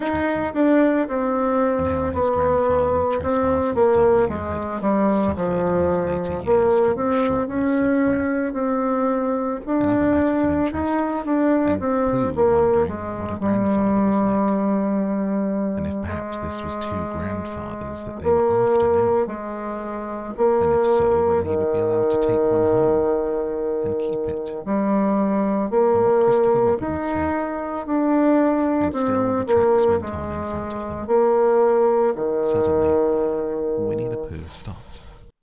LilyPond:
\new Staff \with { instrumentName = "bassoon" } { \time 4/4 \tempo 4 = 56 dis'8 d'8 c'4 b4 c'8 ais8 | gis8 g8 f4 ais8 c'8 cis'4 | c'4 d'4 dis'8 d'8 c'8 ais8 | gis8 g2~ g8 gis4~ |
gis4 ais4 gis4 ais4 | dis2. g4 | ais4 dis'4 d'4 c'8 ais8 | gis4 ais4 dis2 | }